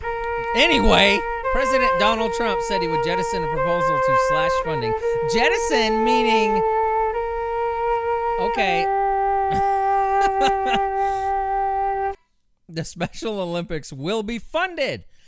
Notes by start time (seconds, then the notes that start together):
0.02 A#4
1.43 C5
2.16 A#4
3.56 C5
4.63 A#4
4.81 A4
5.00 A#4
5.70 A4
7.13 A#4
8.55 G4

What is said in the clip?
anyway, President Donald Trump said he would jettison a proposal to slash funding. Jettison meaning. Okay. the Special Olympics will be funded.